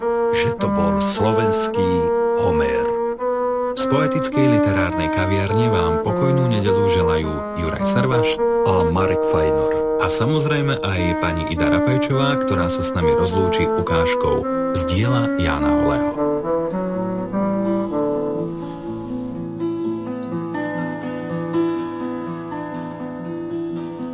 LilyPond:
\new Staff \with { instrumentName = "bassoon" } { \time 4/4 \tempo 4 = 104 ais4 g4 a4 ais4~ | ais4. b4 c'4 d'8~ | d'8 dis'4 a4 f4 ais8~ | ais8 gis4 g8 dis8 ais4 dis8~ |
dis2. dis'4 | d'4 c'4. ais8 a4 | b4 c'4 cis'4 d'4 | d8 e8 fis4 g4 d4 | }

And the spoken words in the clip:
že to bol slovenský Homér. Z poetickej literárnej kaviarne vám pokojnú nedelu želajú Juraj Servaš a Marek Fajnor. A samozrejme aj pani Ida Rapajčová, ktorá sa s nami rozlúči ukážkou z diela Jána Holého.